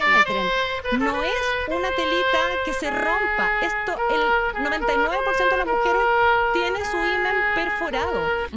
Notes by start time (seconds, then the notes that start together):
0.00 D5
0.25 C5
0.84 B4
0.99 A4
1.12 B4
1.70 C5
2.84 G#4
3.97 A#4
4.53 G#4
4.80 A#4
5.11 C5
5.66 A#4
6.79 G#4
7.91 A#4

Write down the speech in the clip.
penetren. No es una telita que se rompa. Esto, el 99% de las mujeres tiene su himen perforado.